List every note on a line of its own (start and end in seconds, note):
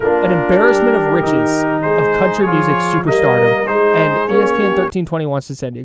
0.00 0.59 A#3
0.00 1.21 D4
0.00 0.61 F4
0.00 1.82 A#4
0.59 1.20 G3
0.59 1.82 G4
1.21 1.84 D#3
1.21 2.43 D#4
1.82 2.45 G#3
1.82 3.04 G#4
1.82 2.42 C5
2.42 3.07 F3
2.42 3.04 F4
2.42 3.03 C#5
3.04 3.67 G3
3.04 3.65 A#3
3.04 3.69 A#4
3.04 3.67 D#5
3.67 4.28 G#3
3.67 4.28 D#4
3.67 4.58 G#4
3.67 4.28 C5
4.28 4.90 A#3
4.28 4.89 C#4
4.28 4.89 C#5
4.58 4.89 G4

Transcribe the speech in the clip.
an embarrassment of riches of country music superstardom. And ESPN 1320 wants to send you.